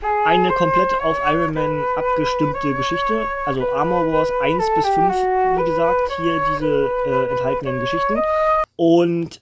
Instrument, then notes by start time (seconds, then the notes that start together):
flute
0.02 G#4
0.49 C5
0.99 C#5
1.54 B4
2.53 C#5
3.59 B4
4.58 A4
4.83 G4
5.08 F#4
5.57 B4
6.08 C#5
6.60 B4
7.65 C#5
8.15 D#5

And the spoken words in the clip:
eine komplett auf Iron Man abgestimmte Geschichte. Also Armor Wars 1 bis 5, wie gesagt, hier diese äh, enthaltenen Geschichten. Und